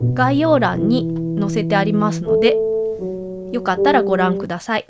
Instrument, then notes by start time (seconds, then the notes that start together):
tuba
0.00 B2
0.74 E3
2.25 A3
2.98 F#3
3.75 G3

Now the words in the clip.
概要欄に載せてありますのでよかったらご覧ください。